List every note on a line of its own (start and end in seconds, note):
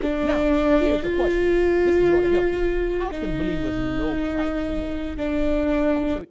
0.01 1.03 D4
1.03 3.09 F4
3.11 5.17 D#4
5.17 6.20 D4